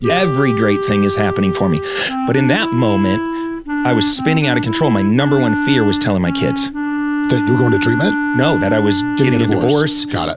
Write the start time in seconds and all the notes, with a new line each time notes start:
0.02 G4
2.07 C4
2.32 D4
2.57 E4
3.65 D4
4.14 C4
4.39 D4
4.64 E4
5.13 D4
6.21 C#4
6.71 D4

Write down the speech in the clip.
Yeah. Every great thing is happening for me. But in that moment, I was spinning out of control. My number one fear was telling my kids that you're going to treatment? No, that I was getting, getting a, divorce. divorce. Got it.